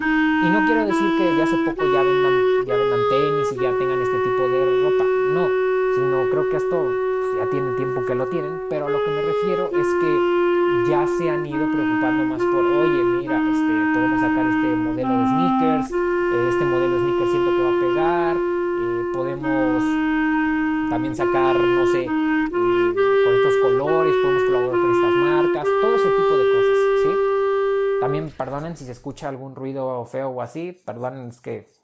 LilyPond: \new Staff \with { instrumentName = "clarinet" } { \time 4/4 \tempo 4 = 68 dis'4 e'4 fis'4 gis'4 | fis'1~ | fis'2 gis'4 f'4~ | f'4 dis'4 f'4 dis'4~ |
dis'4 c'4 f'2~ | f'2 dis'2 | f'4 dis'8 f'8 g'4 fis'4 | f'4 g'2. | }